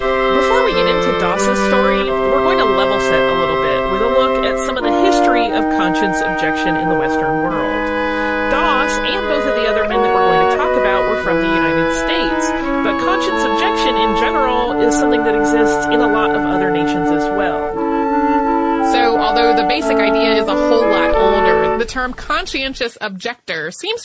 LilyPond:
<<
  \new Staff \with { instrumentName = "flute" } { \time 4/4 \tempo 4 = 88 e''4 d''2 e''4~ | e''2. f''4 | g''2. gis''4~ | gis''4. dis''4 fis''4 dis''8~ |
dis''8 gis''2. a''8~ | a''4. fis''2~ fis''8~ | fis''2 a''4. g''8 | fis''4 e''4 d''2 | }
  \new Staff \with { instrumentName = "oboe" } { \time 4/4 c''2 b'4 c''4~ | c''2. ais'4~ | ais'2. b'4~ | b'2~ b'8 cis''4 b'8~ |
b'2~ b'8 cis''4.~ | cis''4. a'2~ a'8~ | a'1~ | a'2~ a'8 gis'8 a'4 | }
  \new Staff \with { instrumentName = "clarinet" } { \time 4/4 g'4 a'4 g'2~ | g'2. f'4 | dis'1~ | dis'4. gis'4 fis'4.~ |
fis'8 e'2.~ e'8~ | e'4. d'2~ d'8~ | d'2 e'8 d'8 e'4 | d'4 cis'4 d'8 e'8 fis'4 | }
  \new Staff \with { instrumentName = "bassoon" } { \time 4/4 c'4 f4 g4 c4~ | c2 c'4 d'4 | dis'2 dis4 gis4~ | gis2~ gis8 ais4 b8~ |
b8 e4 e'8 dis'8 cis'8 b8 a8~ | a4. d2~ d8~ | d4 d'4 cis'2 | d'4 a4 b4 a4 | }
>>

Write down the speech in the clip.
Before we get into Doss's story, we're going to level set a little bit with a look at some of the history of conscience objection in the Western world. Doss and both of the other men that we're going to talk about were from the United States, but conscience objection in general is something that exists in a lot of other nations as well. So although the basic idea is a whole lot older, the term conscientious objector seems